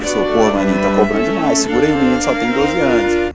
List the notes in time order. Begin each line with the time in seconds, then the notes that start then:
0.00 B3 D4 F#4 D5
0.27 A3
0.54 G3 B4 E5
1.09 A3 C#4 A4
1.67 D4 F5
1.93 C4
2.20 A#3 A#4
2.50 C4 D#4
2.76 D4 F4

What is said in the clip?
Falei, pô, Vaninho, tá cobrando demais, segura aí, o menino só tem 12 anos.